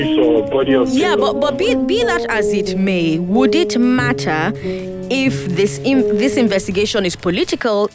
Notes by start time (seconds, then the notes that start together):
0.00 D#4
0.33 C#4
0.67 C4
0.99 G#3
1.32 C#4
1.65 C4
1.99 A#3
2.32 G#3
2.64 F#3
3.30 G#3
3.97 C#3
4.62 F#3
5.25 C#3
5.93 G#3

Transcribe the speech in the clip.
or body of Yeah, but but be, be that as it may, would it matter if this in, this investigation is political?